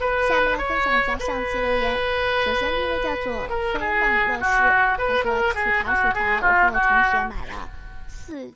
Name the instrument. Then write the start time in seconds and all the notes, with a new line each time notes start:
oboe
0.00 B4
0.58 C#5
1.19 B4
3.49 A#4
3.80 G#4
4.40 F#4
4.98 B4
5.25 A#4
5.54 G#4
5.86 F#4
6.14 G#4
6.41 F4
6.73 F#4